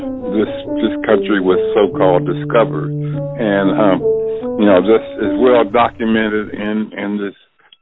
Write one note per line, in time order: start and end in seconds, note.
0.00 0.21 C4
0.21 0.41 B3
0.44 0.65 C#4
0.67 1.07 D4
1.07 1.49 G3
1.49 1.91 A3
1.92 3.13 D3
3.13 3.54 C#4
3.55 3.97 D4
4.00 4.41 A3
4.41 4.80 B3
4.80 5.22 C#4
5.23 5.65 D4